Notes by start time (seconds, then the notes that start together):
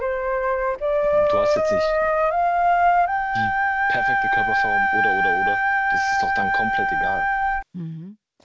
0.00 C5
0.80 D5
1.56 D#5
2.30 F5
3.06 G5